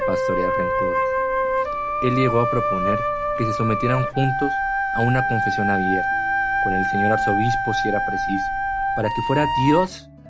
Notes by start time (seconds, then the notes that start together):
0.00 C5
1.64 D5
4.12 G5
9.03 A#5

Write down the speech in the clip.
pastorear rencores. Él llegó a proponer que se sometieran juntos a una confesión abierta, con el señor arzobispo si era preciso, para que fuera Dios